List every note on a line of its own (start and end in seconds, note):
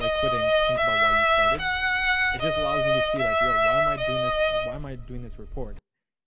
0.00 0.77 D#5
0.77 1.57 E5
1.58 2.38 F#5
2.39 3.18 D#5
3.18 3.96 E5
3.96 4.76 D#5